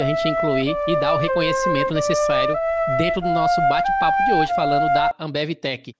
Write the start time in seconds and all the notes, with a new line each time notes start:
0.00 E5
0.66 D5
1.27 C5
1.93 D5
2.54 E5
3.21 F5
3.83 G5
4.47 F5